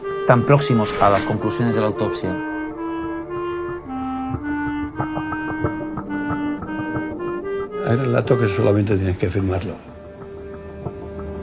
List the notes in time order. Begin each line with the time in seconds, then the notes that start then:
0.00 G4
0.53 G#4
1.09 D#4
1.37 F4
1.63 G4
1.92 F4
2.20 D#4
2.73 E4
3.26 F4
3.85 C4
4.39 D4
4.91 D#4
6.06 D4
6.63 D#4
7.15 F4
7.41 G4
7.68 G#4
8.24 G4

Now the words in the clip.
tan próximos a las conclusiones de la autopsia? Hay relatos que solamente tienes que firmarlo.